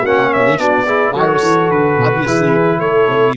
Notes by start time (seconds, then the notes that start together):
0.00 A#3 C#4 F#4 F#5
0.32 C#5 E5
0.58 B3 D4 F#4 D5
0.86 E4 G#4
1.10 F#3 A4 C#5
1.18 F#4
1.42 E3
1.70 D3 B4
1.97 B2
2.24 E3 E4 G#4
2.79 A3 A4 C#5